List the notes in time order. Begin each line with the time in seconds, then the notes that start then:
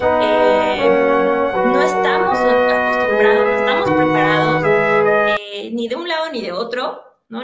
0.00 B3 D#4 B4 F#5
0.76 A#3 C#4 C#5
1.52 F#3 F#4 B4
1.93 A#4
2.30 B3 B4 D#5
3.06 G#3 G#4
3.44 E5
3.85 D#3 F#4 F#5
4.62 G#3 G#4 E5
5.04 D#5